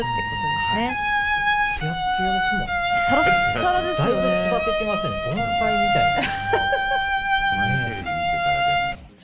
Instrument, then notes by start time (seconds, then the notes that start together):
violin
0.00 A#5
0.88 G#5
1.80 F#5
2.67 F5
3.56 D#5
5.36 F5
6.23 G5
8.05 F5